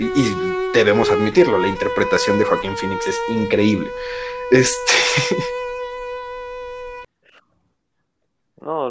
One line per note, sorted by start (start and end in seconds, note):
0.00 0.88 F#4
0.88 1.32 G#4
1.35 1.75 A#4
1.75 2.64 B4
2.64 3.52 A#4
3.56 7.05 B4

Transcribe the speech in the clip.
Y, y debemos admitirlo, la interpretación de Joaquín Phoenix es increíble. Este, No,